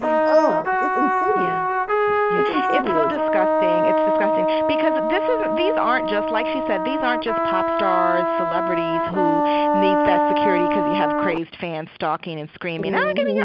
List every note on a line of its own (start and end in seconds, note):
0.02 0.65 D#4
0.65 1.88 F#4
1.88 2.51 G#4
2.53 2.84 F#4
2.85 3.16 E4
3.16 7.26 D#4
7.26 9.13 E4
9.13 11.34 D4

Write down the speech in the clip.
Mhm. Ugh, it's insidious. yeah. Yeah. It's It's so disgusting. It's disgusting because this isn't these aren't just like she said, these aren't just pop stars, celebrities who needs that security because you have crazed fans stalking and screaming, "Oh, give me your